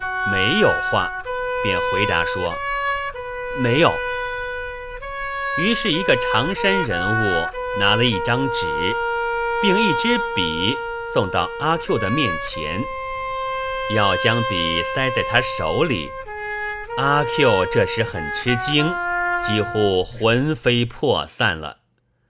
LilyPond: \new Staff \with { instrumentName = "oboe" } { \time 4/4 \tempo 4 = 96 fis'2 b'2 | cis''4 b'2. | cis''4. b'4 ais'8 fis'4 | b'4 ais'2.~ |
ais'2. cis''4 | c''1~ | c''2 gis'4 ais'4~ | ais'4 gis'8 fis'8 f'2 | }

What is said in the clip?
没有话，便回答说：“没有。”于是，一个长衫人物拿了一张纸，并一支笔，送到阿 Q 的面前，要将笔塞在他手里。阿 Q 这时很吃惊，几乎魂飞魄散了，